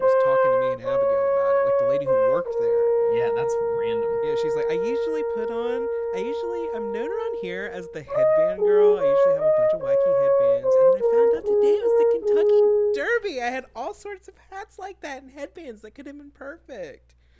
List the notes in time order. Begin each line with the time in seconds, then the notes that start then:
0.00 C5
0.84 C#5
2.05 C5
2.45 A#4
8.07 C#5
8.14 D#5
8.58 G#4
8.98 C#5
9.38 D#5
9.79 C#5
10.62 C5
10.99 A#4
11.43 G#4
11.81 A#4
12.22 G#4